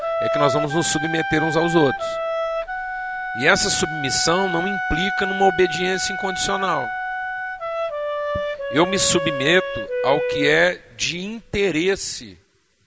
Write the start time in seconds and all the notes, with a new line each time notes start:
0.00 E5
0.68 G5
1.98 E5
2.66 F#5
7.59 E5
7.90 D5
8.57 C#5
9.88 B4